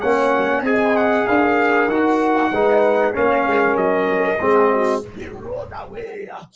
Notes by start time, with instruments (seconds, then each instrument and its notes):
0.00 tuba A#3, trombone C#4, horn C#5, trumpet F#5
0.61 tuba C4, trombone G#4, horn D#5, trumpet G#5
0.96 trumpet F#5
1.27 tuba D4, horn A#4, trumpet F5
1.87 tuba D#4, trombone F#4, trumpet F#5
2.51 tuba G#3, trombone D#4, horn B4
3.13 tuba A#3, trombone C#4, horn C#5, trumpet F5
3.46 tuba G#3, horn A#4
3.75 tuba F#3, trumpet D#5
4.40 tuba G#3, trombone C4, horn G#4
4.73 horn F#4